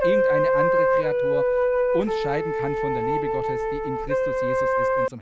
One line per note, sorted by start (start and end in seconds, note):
0.00 1.01 C5
1.01 2.03 B4
2.05 4.09 A4
4.09 5.08 C5